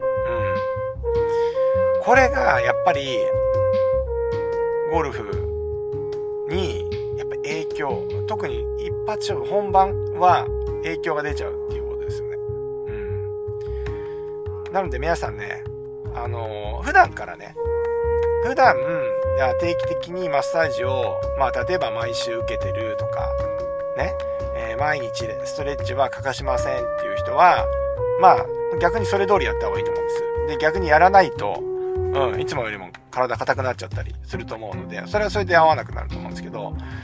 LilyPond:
\new Staff \with { instrumentName = "horn" } { \time 4/4 \tempo 4 = 59 c''4 ais'8 c''8 cis''4 c''4 | ais'4 gis'2.~ | gis'1~ | gis'1~ |
gis'4~ gis'16 ais'4 c''4. cis''16~ | cis''1~ | cis''2 d''4 cis''8 b'8 | ais'2. fis'4 | }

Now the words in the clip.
うん。これがやっぱりゴルフにやっぱ影響特に一発勝負本番は影響が出ちゃう。なので皆さんねあのー、普段からね普段じゃ定期的にマッサージをまあ例えば毎週受けてるとかね、えー、毎日ストレッチは欠かしませんっていう人はまあ逆にそれ通りやった方がいいと思うんです。で逆にやらないとうん、いつもよりも体硬くなっちゃったりすると思うので、それはそれで合わなくなると思うんですけど、